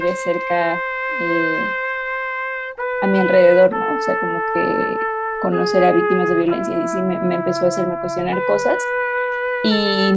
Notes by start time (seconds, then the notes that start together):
0.00 C5
2.77 B4
3.71 A4
5.51 G#4
6.49 E4
8.31 B4
9.70 A4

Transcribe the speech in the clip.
de cerca eh, a mi alrededor, ¿no? O sea, como que conocer a víctimas de violencia y sí me, me, empezó a hacerme cuestionar cosas y